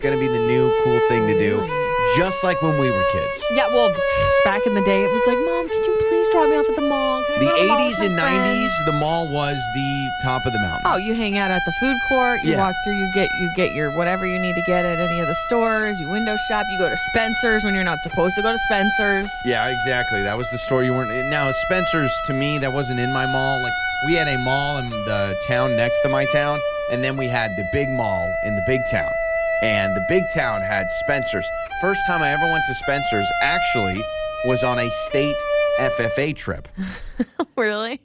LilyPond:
\new Staff \with { instrumentName = "violin" } { \time 4/4 \tempo 4 = 53 a'4. b'8 cis''4 d''8 cis''8 | b'4 a'4 d''4 e''4 | fis''2 g''4 fis''4 | e''2 fis''2 |
g''4 fis''4 e''2 | fis''2 d''2 | e''1 | g''4 f''4 dis''4 d''4 | }